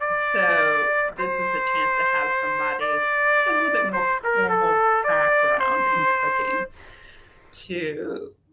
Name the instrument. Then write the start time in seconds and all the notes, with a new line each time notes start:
trumpet
0.00 D5
1.18 C5
2.80 D5
3.92 C5
4.23 A#4
4.49 A4
5.04 D5
5.59 C5